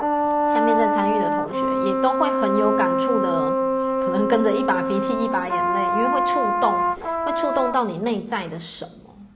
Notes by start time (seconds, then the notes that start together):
0.00 D4
1.48 C4
5.49 F4
7.04 E4